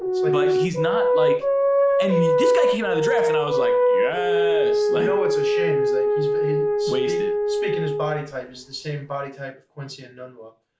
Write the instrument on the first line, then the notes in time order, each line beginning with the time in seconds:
horn
0.00 F#4
0.74 B4
1.40 C#5
2.09 B4
2.79 A#4
3.46 B4
4.13 G#4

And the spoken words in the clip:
It's like but this- he's not like. And this guy came out of the draft, and I was like, yes, like you know what's a shame is like he's he, speak- Wasted. speaking his body type is the same body type of Quincy Enunwa.